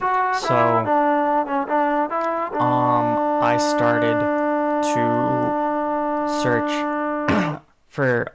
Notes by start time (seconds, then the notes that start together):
0.00 F#4
0.44 E4
0.84 D4
1.46 C#4
1.68 D4
2.10 E4
2.53 D4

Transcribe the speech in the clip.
So um i started to search for